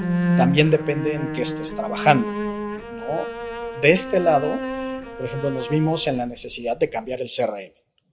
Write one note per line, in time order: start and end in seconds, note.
0.00 0.56 F3
0.59 1.69 D#3
1.69 2.79 G#3
2.79 3.90 A#3
3.94 5.02 C4
5.02 6.13 A#3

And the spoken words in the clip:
también depende en qué estés trabajando, ¿no? De este lado, por ejemplo, nos vimos en la necesidad de cambiar el CRM,